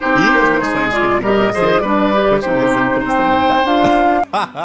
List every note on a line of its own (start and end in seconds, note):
0.00 0.33 C4
0.00 0.91 D#4
0.00 0.60 G4
0.00 0.90 C5
0.33 0.60 A#3
0.60 1.21 G#3
0.60 1.21 G#4
0.91 1.22 F4
0.91 1.21 D5
1.21 1.51 G3
1.21 1.52 G4
1.21 1.52 A#4
1.21 1.78 D#5
1.52 1.82 F3
1.52 1.83 G#4
1.52 1.81 C5
1.78 2.43 G3
1.78 2.13 D4
1.78 2.41 B4
1.78 2.39 D5
2.13 2.43 G4
2.41 3.04 C3
2.41 3.65 D#4
2.41 2.99 G4
2.41 3.02 C5
2.99 3.64 C4
2.99 4.21 C5
3.07 3.66 G5
3.64 4.24 D4
3.64 4.24 F4
3.64 4.24 F5